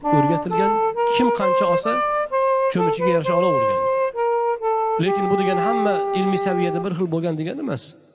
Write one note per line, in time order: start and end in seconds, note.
0.01 0.47 D4
0.49 0.94 A4
0.94 1.39 A#4
1.39 1.82 C5
1.82 2.28 D5
2.29 2.75 C5
2.76 2.98 A4
2.98 3.21 B4
3.23 4.12 C5
4.12 4.58 A#4
4.59 5.02 A4
5.02 6.85 G4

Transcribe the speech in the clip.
o'rgatilgan. Kim qancha olsa cho'michiga yarasha olavergan. Lekin bu degani hamma ilmiy saviyada bir xil bo'lgan degani emas.